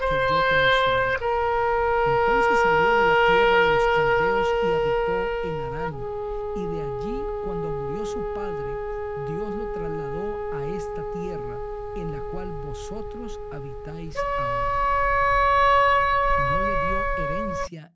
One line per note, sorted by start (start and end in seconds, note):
0.00 1.18 C5
1.20 5.91 A#4
5.91 14.14 G#4
14.15 17.67 C#5